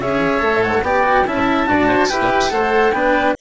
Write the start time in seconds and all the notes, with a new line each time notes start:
0.00 C#4 G#4 C#5 E5
0.39 A3 A4
0.63 F#5
0.81 B3 G4 D5 G5
1.03 F#4
1.26 C#4 E4 E5 A5
1.66 D4 F#4 D5
1.87 C5
2.08 E4 G4 B4 G5
2.50 A3 A4 C5 F#5
2.91 B3 D4 B4 G5